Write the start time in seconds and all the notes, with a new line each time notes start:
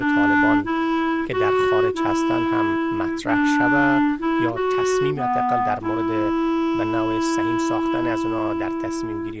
0.00 D4
0.63 E4
1.30 F#4
1.93 E4
3.24 D4
4.18 E4
4.53 F#4
5.14 B3
5.80 E4